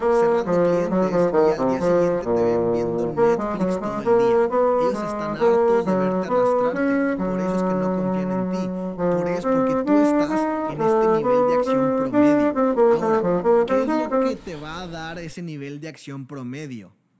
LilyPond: \new Staff \with { instrumentName = "bassoon" } { \time 4/4 \tempo 4 = 134 ais4 f4 fis8 f8 dis8 c8 | f4 ais,2 ais8 gis8 | fis8 gis8 ais4 b4 gis4 | ais4 fis4 b4 cis'4 |
fis1 | f4 c'4 d'4 dis'4 | a4 b4 c'4 d'4 | c'8 ais8 a8 f8 ais8 c'8 dis'8 c'8 | }